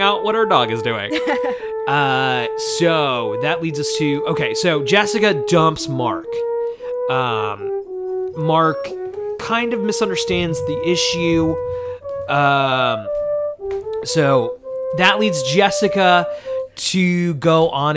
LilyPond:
\new Staff \with { instrumentName = "horn" } { \time 4/4 \tempo 4 = 115 a'2 b'4 a'4~ | a'2 b'4 a'4~ | a'4 gis'2 e'4 | ais'4 b'4 a'8 g'8 fis'4 |
b'8 cis''8 fis'8 gis'8 ais'2 | b'2. cis''8 d''8 | e''4 d''4 g'8 a'8 b'4 | c''2 d''4. c''8 | }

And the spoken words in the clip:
out what our dog is doing. uh, so that leads us to okay. So Jessica dumps Mark. Um, Mark kind of misunderstands the issue. Um, so that leads Jessica to go on